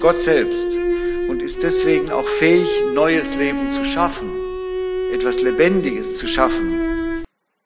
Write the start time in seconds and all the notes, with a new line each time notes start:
0.00 F4
1.53 F#4
2.06 G#4
3.09 C#4
4.15 F#4
6.23 E4